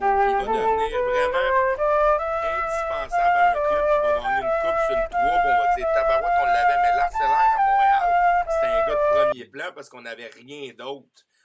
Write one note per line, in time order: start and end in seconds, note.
0.00 0.45 G4
0.45 0.90 A4
0.92 1.32 B4
1.32 1.76 C5
1.77 2.18 D5
2.18 3.07 E5
3.10 3.53 F5
3.53 4.20 D5
4.23 4.41 G5
4.41 5.07 E5
5.12 5.78 F5
5.80 6.21 E5
6.21 7.10 F5
7.13 7.57 A5
7.57 7.99 G5
7.99 8.44 F5
8.46 8.89 E5
8.89 9.32 D5